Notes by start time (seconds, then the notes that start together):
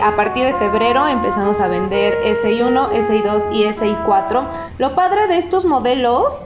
0.00 G#4
0.23 F#4
0.50 F4
1.42 G#4
1.92 A#4
2.85 G#4
3.76 E4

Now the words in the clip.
a partir de febrero empezamos a vender SI1, SI2 y SI4. Lo padre de estos modelos,